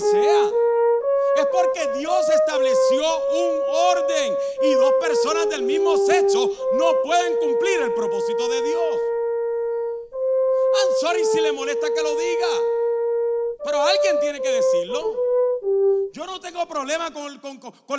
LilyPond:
\new Staff \with { instrumentName = "horn" } { \time 4/4 \tempo 4 = 119 gis'4 ais'4 cis''4 c''8 cis''8 | dis''4 c''4 cis''2~ | cis''4 c''4 ais'8 gis'8 g'4~ | g'4 c''4 ais'2~ |
ais'1 | c''2 a'4 ais'4~ | ais'2. d''4~ | d''8 c''4 b'16 a'16 b'4 g'4 | }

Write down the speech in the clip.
sea. Es porque Dios estableció un orden y dos personas del mismo sexo no pueden cumplir el propósito de Dios. I'm sorry si le molesta que lo diga, pero alguien tiene que decirlo. Yo no tengo problema con,